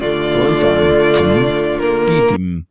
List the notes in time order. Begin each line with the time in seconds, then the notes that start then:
0.00 D3 A3 F4 D5
1.78 A#3 A#4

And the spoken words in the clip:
ตอนสานทุมตีติม